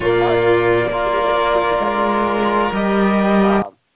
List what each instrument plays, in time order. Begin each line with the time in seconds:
0.00 cello A#2, trombone A#3, violin F4 D5
0.87 cello A#3, trombone F4, violin A#4
1.79 cello G#3
2.72 cello G3, trombone G4, violin D#5